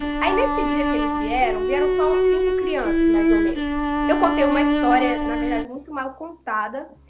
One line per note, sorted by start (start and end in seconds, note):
0.00 1.41 D4
1.41 2.82 F#4
2.84 3.55 E4
3.55 5.65 D4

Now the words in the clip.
Aí, nesse dia que eles vieram, vieram só cinco crianças, mais ou menos. Eu contei uma história, na verdade, muito mal contada.